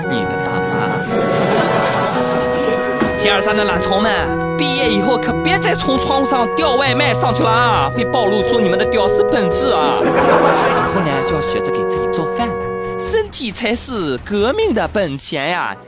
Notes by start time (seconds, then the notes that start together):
0.00 F#3 C#4 A#4 F#5
1.05 A#3 F#4 C#5 E5
2.12 B3 B4 D#5
3.18 G#3 G#4
3.72 F#3
4.23 E3 F#4 F#5
4.77 D#3
5.29 E3
5.80 F#3 A#4 C#5
6.85 B2 B4 D#5
7.90 B3 F#4
8.44 A#3
8.96 G#3 G#4
9.48 F#3
10.02 E3 C#5
11.06 F#3 A#3 F#4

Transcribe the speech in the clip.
你的大妈，七二三的懒虫们，毕业以后可别再从窗户上吊外卖上去了啊，会暴露出你们的屌丝本质啊。以后呢就要学着给自己做饭了，身体才是革命的本钱呀。